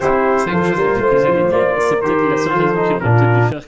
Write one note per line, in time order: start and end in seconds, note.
0.00 0.47 C4
0.00 0.48 E4
0.00 0.50 G4
0.00 1.49 C5
0.48 0.76 F3
0.48 1.99 F4
0.48 0.77 A4
0.76 0.99 G3
0.76 1.02 A#4
0.99 1.24 A3
0.99 1.76 C5
1.27 1.52 F3
1.51 2.02 A#3
1.51 2.01 D5
1.76 2.52 A#4
2.01 2.52 D#3
2.01 2.49 G4
2.01 3.00 C5
2.49 3.02 F3
2.49 2.74 F4
2.49 3.01 A4
2.75 3.00 D#4
3.00 3.52 A#2
3.00 3.52 D4
3.00 3.51 F4
3.00 3.50 A#4